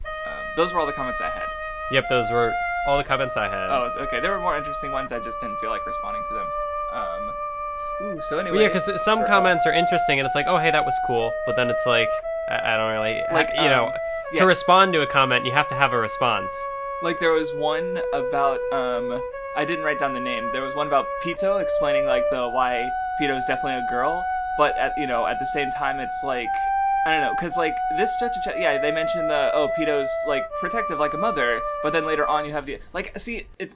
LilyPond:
\new Staff \with { instrumentName = "flute" } { \time 4/4 \tempo 4 = 59 dis''2 f''4 dis''4~ | dis''4 d''2. | dis''4 f''4 fis''4 dis''4 | e''2 cis''2~ |
cis''4 b'2 cis''4~ | cis''4 d''4 fis''2~ | fis''2 g''4 fis''4 | e''2 d''2 | }